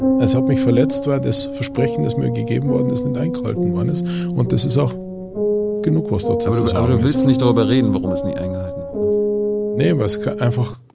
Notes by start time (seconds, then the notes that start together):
0.00 C4
0.87 C#4
1.76 A#3
2.65 B3
3.54 F3
4.45 F#3
5.34 G#3
6.22 A#3
7.13 C4
8.04 C#4
8.93 G#3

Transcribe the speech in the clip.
es hat mich verletzt, weil das Versprechen, das mir gegeben worden ist, nicht eingehalten worden ist. Und das ist auch genug, was dazu aber zu du, sagen Aber du willst ist. nicht darüber reden, warum es nie eingehalten wurde. Nee, weil es einfach